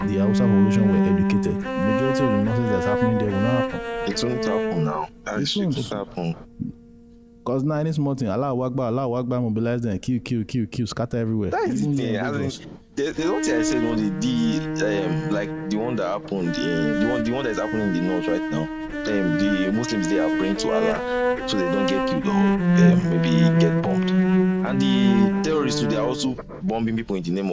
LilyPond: \new Staff \with { instrumentName = "cello" } { \time 4/4 \tempo 4 = 73 g2 c'4 b4 | c'8 ais8 a4 ais2~ | ais1~ | ais1 |
dis'4 dis2. | d'4 dis'2 d'4 | dis'4 a8 b8 c'4 g8 f8 | e4 fis4 g4 d4 | }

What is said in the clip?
the Hausa population were educated, majority of the nonsense that's happening there will not happen. It won't happen now. That It won't. happen. Because now any small thing, Allah Wagba, Allah Wagba, mobilize them, kill, kill, kill, kill, scatter everywhere. That is Even the thing. in mean, the, the one thing I said only the um like the one that happened in the one the one that is happening in the north right now. Um, the Muslims they are praying to Allah so they don't get killed or um, maybe get bombed. And the terrorists too, they are also bombing people in the name